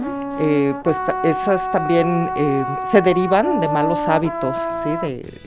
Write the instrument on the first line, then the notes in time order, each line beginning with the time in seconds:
trombone
0.00 C#4
0.85 F#4
3.38 D4
4.25 E4